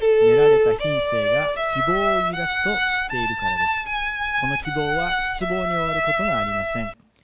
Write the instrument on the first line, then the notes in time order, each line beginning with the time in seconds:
violin
0.00 A4
0.79 D5
1.56 E5
2.32 F#5
3.09 A5
3.85 G#5
4.64 F#5
5.40 E5